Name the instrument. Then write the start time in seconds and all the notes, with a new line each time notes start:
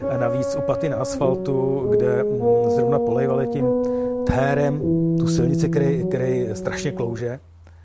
tuba
0.00 C#4
1.22 F#3
1.83 G#3
2.40 A#3
3.58 B3
4.82 E3
5.98 F#3